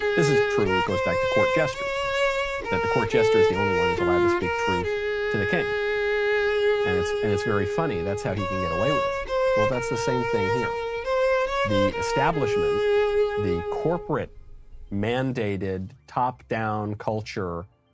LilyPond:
\new Staff \with { instrumentName = "violin" } { \time 4/4 \tempo 4 = 136 gis'4. ais'8 c''2 | cis''2 ais'4 a'4 | ais'4 f'4 ais'4 gis'4~ | gis'1~ |
gis'2. cis''4~ | cis''4 c''4 ais'2~ | ais'4 c''4 cis''8 c''8 ais'4 | gis'1 | }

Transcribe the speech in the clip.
This is true, it goes back to court jesters, that the court jester is the only one who's allowed to speak truth to the king. And it's, and it's very funny, that's how he can get away with it. Well, that's the same thing here. The establishment, the corporate mandated top down culture